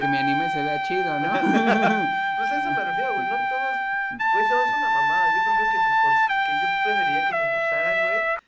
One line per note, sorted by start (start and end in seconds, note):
0.00 4.19 G5
4.19 6.29 A5
6.29 7.32 G5
7.32 8.37 E5